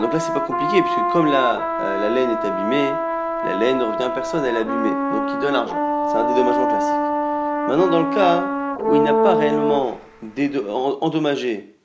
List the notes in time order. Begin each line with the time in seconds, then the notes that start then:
0.00 E4
0.50 F4
1.57 E4
4.65 C#4
5.71 D4
7.75 C#4
8.80 A3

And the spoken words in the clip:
Donc là, c'est pas compliqué, puisque comme la, euh, la laine est abîmée, la laine ne revient à personne, elle est abîmée. Donc il donne l'argent. C'est un dédommagement classique. Maintenant, dans le cas où il n'a pas réellement endommagé